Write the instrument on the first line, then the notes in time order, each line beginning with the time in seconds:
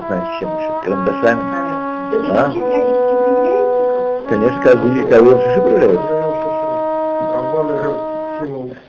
trombone
0.00 E4
0.43 D#4
0.86 C#4
2.58 B3
4.23 C#4
5.11 B3
5.92 D#4